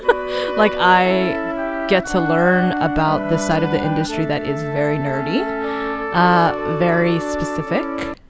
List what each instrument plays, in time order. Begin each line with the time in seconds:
0.00 bassoon B3, clarinet F#4, oboe B4, flute D5
1.02 bassoon C#4, clarinet E4, oboe A4, flute E5
1.56 oboe G4
2.02 bassoon D4, clarinet D4, oboe F#4, flute F#5
3.04 bassoon G3, oboe B4, flute E5
3.60 flute F#5
3.82 flute G5
4.07 bassoon A3, oboe A4, flute E5
5.08 clarinet C#4
5.62 flute D5
6.10 bassoon D3, clarinet F#4
7.15 bassoon D4
7.63 bassoon C#4, clarinet E4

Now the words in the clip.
like I get to learn about this side of the industry that is very nerdy, uh, very specific.